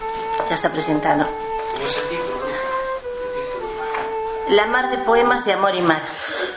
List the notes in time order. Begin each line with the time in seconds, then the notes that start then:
0.00 A4
0.57 G#4
1.20 A4
1.82 B4
2.39 C5
3.02 B4
3.59 A4
4.79 G4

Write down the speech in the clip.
ya está presentado. ¿Cómo es el título? La mar de poemas de amor y mar.